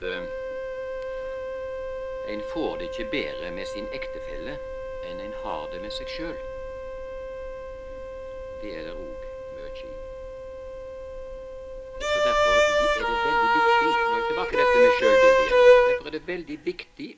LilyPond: \new Staff \with { instrumentName = "violin" } { \time 4/4 \tempo 4 = 120 c''1~ | c''1~ | c''1~ | c''1~ |
c''1~ | c''1 | d''2 ais'2~ | ais'4 b'4 c''4 b'4 | }